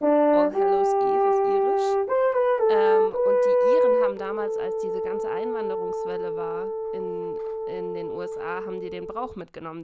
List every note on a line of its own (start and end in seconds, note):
0.01 0.52 D4
0.52 2.08 G4
2.08 2.33 C5
2.33 2.59 B4
2.59 3.11 A4
3.13 4.15 B4
4.15 9.37 A4